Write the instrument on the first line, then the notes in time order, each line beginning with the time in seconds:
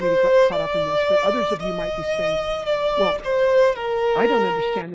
violin
0.00 C5
0.52 D5
1.59 D#5
2.65 D5
3.24 C5
3.75 A#4